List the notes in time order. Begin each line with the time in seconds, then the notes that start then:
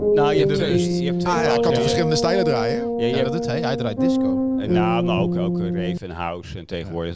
0.00 G#3
0.32 G3
0.69 F3
1.31 A#3
3.97 C4
4.68 F3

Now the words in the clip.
Nou, je in hebt, de twee, rust. je hebt twee ah, ja, ik paaltjes. kan toch Ja, verschillende stijlen draaien? Ja, je Ja, hebt- dat doet hij. Hij draait disco. Eh, Nou, maar ook, ook eh, rave en house en tegenwoordig.